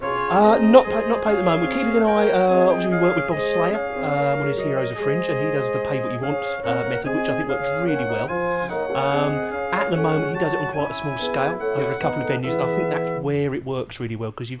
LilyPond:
<<
  \new Staff \with { instrumentName = "trumpet" } { \time 4/4 \tempo 4 = 145 cis''4 dis''2 f''4~ | f''4 g''4 gis''8 g''8 f''4 | dis''4 f''2 dis''4~ | dis''2. f''4 |
fis''4 gis''4 f''4 fis''4 | gis''4 fis''2 f''4 | fis''4 a''4 gis''2 | fis''2 e''2 | }
  \new Staff \with { instrumentName = "horn" } { \time 4/4 gis'2 c''4 cis''4~ | cis''2 dis''4. cis''8 | c''4 cis''2. | c''2. cis''4~ |
cis''4 dis''4 cis''2 | c''4 cis''4 dis''4 cis''4~ | cis''2. gis'4 | cis''4 b'8 a'8 gis'2 | }
  \new Staff \with { instrumentName = "trombone" } { \time 4/4 f'4 dis'4 gis'2~ | gis'4 ais'4 gis'2~ | gis'2 ais'2 | gis'1 |
ais'4 gis'2 cis'8 dis'8 | f'4 dis'8 cis'8 gis'2 | cis'4 fis'4 e'2~ | e'4 dis'4 b2 | }
  \new Staff \with { instrumentName = "tuba" } { \time 4/4 cis'4 c'4 gis4 cis'4 | c'4 ais4 c'4 cis'4 | gis4 cis'8 c'8 ais8 gis8 fis4 | gis2. cis'4 |
c'8 ais8 c'4 cis'4 ais4 | f4 ais4 c'4 cis'4 | a8 gis8 fis4 cis'4 b4 | a4 b4 e2 | }
>>